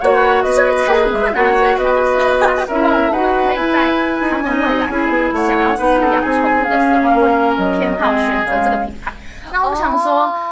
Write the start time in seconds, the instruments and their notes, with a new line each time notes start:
0.00 bassoon A#3, clarinet F#4, oboe C#5, flute F#5
0.42 bassoon B3, oboe B4, flute D#5
0.86 bassoon A#3, clarinet G#4
1.12 bassoon G#3, flute E5
1.34 bassoon A#3, clarinet F#4, oboe C#5, flute F#5
1.77 bassoon B3, oboe B4, flute D#5
2.67 bassoon C#4, clarinet E4, oboe A#4, flute E5
3.10 bassoon D#4, clarinet F#4, oboe B4, flute F#5
3.54 bassoon E4, clarinet E4, flute G#5
4.20 bassoon D#4
4.43 bassoon C#4, clarinet D#4, oboe D#5
4.64 bassoon C4
4.89 bassoon C#4, clarinet E4, oboe G#4
5.08 bassoon B3
5.32 bassoon A3, oboe C#5, flute F#5
5.77 bassoon B3, clarinet D#4, oboe B4
6.01 oboe A4
6.21 bassoon C4, oboe G#4, flute G#5
6.64 bassoon C#4, clarinet C#4, flute F5
7.09 bassoon A#3, oboe A#4
7.57 bassoon F#3, flute D#5
7.99 bassoon G#3, clarinet C4, oboe G#4
8.45 bassoon C#3, clarinet G#3, flute F5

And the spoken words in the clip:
对啊，所以才很困难啊，所以他就说他希望我们可以在。他们未来可能想要饲养宠物的时候，会偏好选择这个品牌。那我想说